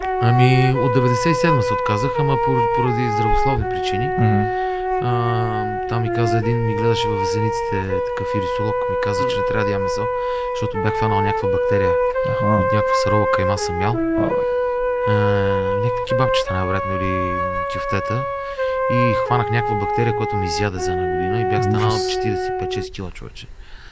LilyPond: \new Staff \with { instrumentName = "flute" } { \time 4/4 \tempo 4 = 84 fis'4 b'2 ais'4 | gis'4 fis'2.~ | fis'8 f'8 ais'2 b'4~ | b'2. a'4 |
b'4 c''2 gis'8 e'8 | b'2~ b'8 c''8 cis''4~ | cis''2 c''4 gis'4~ | gis'4 fis'2. | }